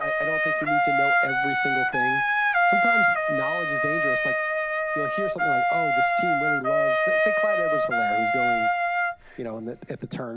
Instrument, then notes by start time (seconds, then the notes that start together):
trumpet
0.00 D#5
0.65 F5
1.27 F#5
1.92 G#5
2.53 F5
3.15 D#5
5.38 F5
6.63 D#5
7.90 F5